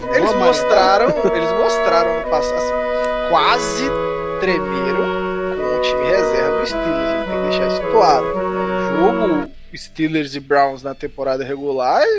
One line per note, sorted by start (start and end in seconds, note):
0.00 1.11 B3
0.00 3.34 F#4
0.00 1.11 B4
0.00 1.12 D#5
1.13 2.22 A#3
1.13 2.26 C#5
1.13 2.23 E5
2.22 3.32 B3
2.22 4.45 B4
2.22 3.34 D#5
3.32 4.43 E3
3.32 4.45 G#4
3.32 5.56 C#5
4.45 5.56 F#3
4.45 6.68 F#4
4.45 5.56 A#4
5.56 6.12 B3
5.56 8.34 B4
5.56 6.67 D#5
6.12 6.68 A#3
6.68 7.24 G#3
6.68 7.24 E4
6.68 7.25 E5
7.24 7.80 F#3
7.24 7.80 F#4
7.24 7.80 D#5
7.80 8.33 E3
7.80 8.36 G#4
7.80 9.46 C#5
8.33 9.44 F#3
8.33 8.88 F#4
8.33 9.45 A#4
8.88 9.44 E4